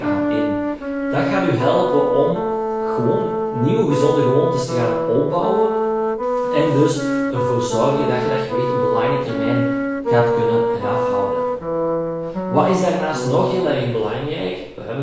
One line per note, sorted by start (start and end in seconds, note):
0.00 0.77 D4
0.79 1.56 C#4
1.57 2.33 B3
2.33 3.87 A3
3.87 4.64 B3
4.66 5.40 E3
5.40 6.17 A3
6.17 6.94 B3
6.95 7.33 C#4
7.34 7.69 B3
7.69 8.45 A3
8.48 9.25 B3
9.26 10.02 C#4
10.04 10.79 A#3
10.79 11.56 B3
11.60 12.33 E3
12.33 13.10 F#3
13.10 13.87 B2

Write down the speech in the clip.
aan in. Dat gaat u helpen om gewoon nieuwe gezonde gewoontes te gaan opbouwen en dus ervoor zorgen dat je dat gewicht op de lange termijn gaat kunnen eraf houden. Wat is daarnaast nog heel erg belangrijk? We hebben